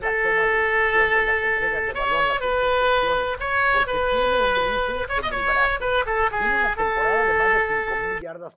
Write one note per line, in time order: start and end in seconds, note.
0.02 1.94 A4
1.94 2.40 C#5
2.40 3.37 B4
3.40 3.86 C#5
3.86 5.07 B4
5.09 5.21 C#5
5.22 5.31 D#5
5.31 5.79 C#5
5.80 6.04 B4
6.06 6.30 A4
6.31 6.76 G#4
6.76 8.21 A4